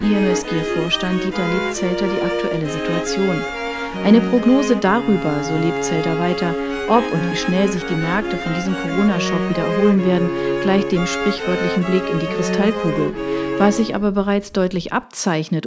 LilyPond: <<
  \new Staff \with { instrumentName = "violin" } { \time 4/4 \tempo 4 = 137 gis'4 dis''2 f''4 | d''2 dis''4 f''4~ | f''4 dis''2 f''4~ | f''2.~ f''16 fis''8 gis''16~ |
gis''4.~ gis''16 fis''4 f''4 fis''16~ | fis''16 f''8 dis''2 cis''4~ cis''16~ | cis''4 f''4 fis''4 e''8 dis''8~ | dis''2 cis''2 | }
  \new Staff \with { instrumentName = "violin" } { \time 4/4 dis'4 gis'4 dis''8 cis''8 b'4 | ais'2 gis'2 | ais'2 gis'2~ | gis'1~ |
gis'2.~ gis'8. cis''16~ | cis''4.~ cis''16 c''4 gis'4~ gis'16~ | gis'4 cis''4 dis''4 cis''4~ | cis''4 c''4 gis'2 | }
  \new Staff \with { instrumentName = "viola" } { \time 4/4 b8 cis'8 dis'8 f'8 g'8 fis'8 gis'8 fis'8 | f'2 dis'4 cis'4~ | cis'2 c'4 cis'4~ | cis'2.~ cis'8. dis'16~ |
dis'16 cis'8 dis'8 c'8 cis'8 dis'8 f'8 dis'8 cis'16~ | cis'8. ais'4 gis'4 f'4~ f'16~ | f'4 gis'4 a'4 gis'4 | a'4 gis'8 fis'8 e'2 | }
  \new Staff \with { instrumentName = "cello" } { \time 4/4 gis8 ais8 b8 cis'8 dis'4 gis4 | ais2 c'4 cis'4 | ais4 fis4 gis4 cis4~ | cis2~ cis16 cis'4. c'16~ |
c'16 f8 c'8 gis8 ais8 c'8 cis'8 c'8 ais16~ | ais16 gis8 fis4 gis4 cis4~ cis16~ | cis4 cis'4 c'4 cis'4 | fis4 gis4 cis2 | }
>>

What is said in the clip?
IMSG-Vorstand Dieter Lebzelter die aktuelle Situation. Eine Prognose darüber, so Lebzelter weiter, ob und wie schnell sich die Märkte von diesem Corona-Schock wieder erholen werden, gleicht dem sprichwörtlichen Blick in die Kristallkugel. Was sich aber bereits deutlich abzeichnet